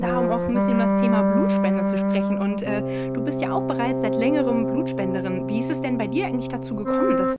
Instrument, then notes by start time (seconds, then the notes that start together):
bassoon
0.00 F3
0.52 G3
2.62 C3
6.83 C4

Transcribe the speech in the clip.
da, um auch so ein bisschen um das Thema Blutspender zu sprechen. Und äh, du bist ja auch bereits seit längerem Blutspenderin. Wie ist es denn bei dir eigentlich dazu gekommen, dass